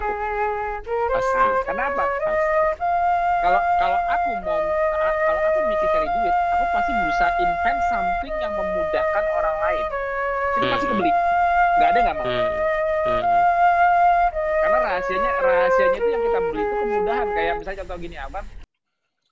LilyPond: \new Staff \with { instrumentName = "flute" } { \time 4/4 \tempo 4 = 109 gis'4. ais'8 c''4 cis''4 | dis''4 f''2. | dis''2. f''4~ | f''2. dis''4~ |
dis''2 cis''2 | f''2 dis''2 | f''2 dis''4 cis''4 | c''4 ais'4 gis'2 | }